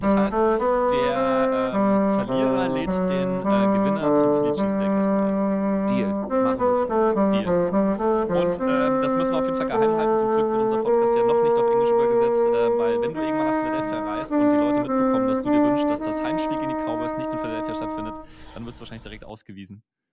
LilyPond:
\new Staff \with { instrumentName = "bassoon" } { \time 4/4 \tempo 4 = 105 g8 a8 b4 c'4 g4 | c4 fis4 g4 d4 | g2. c'8 b8 | a8 g8 f8 g8 a8 f8 c'4~ |
c'4 a2 ais4~ | ais2. dis'4~ | dis'4 d'4 c'4 d'4 | dis'1 | }